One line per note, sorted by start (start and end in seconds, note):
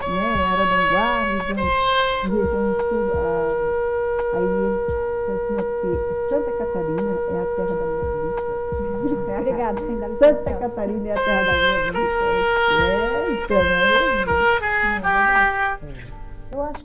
0.00 1.54 C#5
1.56 2.29 C5
2.29 11.13 A#4
11.15 11.92 C5
11.93 13.47 A#4
13.49 14.26 C5
14.26 14.60 A#4
14.60 14.99 G#4
15.03 15.80 G4